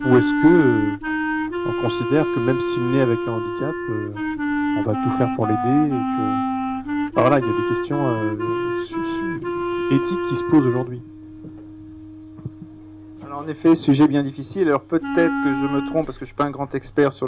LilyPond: \new Staff \with { instrumentName = "clarinet" } { \time 4/4 \tempo 4 = 120 d'2 dis'4 f'4~ | f'1~ | f'16 dis'8 d'4 c'4 b4 c'16~ | c'4.~ c'16 d'8 e'8 f'4 e'16~ |
e'8. f'4 e'4 f'4~ f'16~ | f'4.~ f'16 dis'2~ dis'16~ | dis'1~ | dis'2 cis'2 | }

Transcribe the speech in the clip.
Ou est-ce que euh, on considère que même s'il naît avec un handicap, euh, on va tout faire pour l'aider et que Alors voilà, il y a des questions euh, éthiques qui se posent aujourd'hui. Alors en effet, sujet bien difficile. Alors peut-être que je me trompe parce que je suis pas un grand expert sur